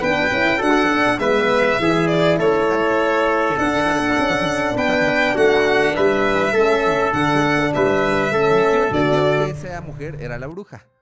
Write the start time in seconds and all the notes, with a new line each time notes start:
0.00 B3 D4 B4 G5
0.31 C#4 E4
0.57 D4 F#4 A4 F#5
0.89 D4
1.18 G#3 B3 B4 E5
1.79 E3 E4 G#4
2.07 D5
2.37 A3 A4 C#5
3.57 D4 F#5
4.18 C#4
4.75 B3 B4 G5
5.34 A3 F#4 F#5
5.95 G3 B4 E5
6.52 A3 C#4 A4
7.12 D3 D4 F#5
7.74 G3 B4 E5
8.31 A3 C#4 A4
8.91 D3 F#4 D5